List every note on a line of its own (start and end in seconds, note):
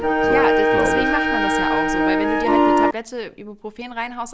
0.00 1.96 D#3
0.00 2.43 D#4
0.00 2.91 A#4
0.00 2.21 G5
1.98 2.45 D#4
2.21 2.43 G#5
2.43 2.91 D4
2.43 2.91 F4
2.43 2.91 A#5